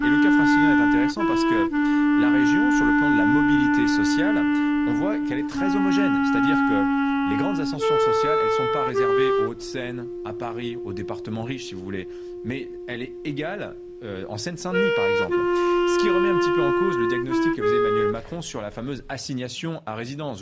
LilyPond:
\new Staff \with { instrumentName = "clarinet" } { \time 4/4 \tempo 4 = 106 d'2 e'4 d'4~ | d'1~ | d'4.~ d'16 cis'2~ cis'16~ | cis'4.~ cis'16 a'2 g'16~ |
g'8. f'2.~ f'16~ | f'1~ | f'2 ais'4 f'4~ | f'2~ f'8 e'8 gis'4 | }